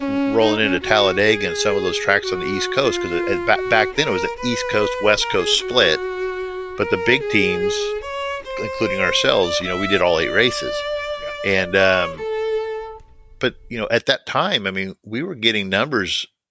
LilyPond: \new Staff \with { instrumentName = "violin" } { \time 4/4 \tempo 4 = 148 cis'4 dis'8 cis'8 fis'4 gis'4~ | gis'4. fis'4. f'4~ | f'8. fis'4 ais'4 b'4~ b'16~ | b'8. ais'8 gis'8 fis'2~ fis'16~ |
fis'8. ais'4 gis'2 cis''16~ | cis''8. c''2~ c''8 d''8 e''16~ | e''8. d''2.~ d''16~ | d''4 cis''4 a'2 | }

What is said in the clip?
rolling into Talladega and some of those tracks on the East Coast because back back then it was an East Coast West Coast split. But the big teams, including ourselves, you know, we did all eight races, yep. and um, but you know, at that time, I mean, we were getting numbers,